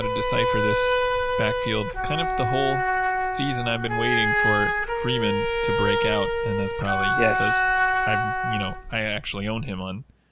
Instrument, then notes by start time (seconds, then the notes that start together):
oboe
0.00 B4
1.94 F#4
3.88 G#4
4.87 A#4
6.86 F#4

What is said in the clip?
to decipher this backfield. Kind of the whole season, I've been waiting for Freeman to break out, and that's probably yes. because I you know I actually own him on